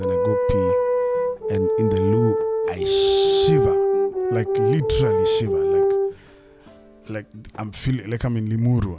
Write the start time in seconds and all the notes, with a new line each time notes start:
0.00 B4
1.40 A4
2.76 G4
4.12 F#4
4.44 G4
4.80 A4
5.45 G4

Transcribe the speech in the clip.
Then I go pee, and in the loo I shiver, like literally shiver, like like I'm feeling like I'm in Limuru.